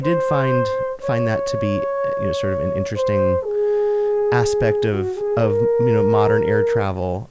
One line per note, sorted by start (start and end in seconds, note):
0.01 1.00 C5
1.00 2.95 C#5
2.95 3.42 C5
3.42 4.90 G#4
4.92 5.16 F#4
5.16 5.40 G#4
5.40 6.87 A#4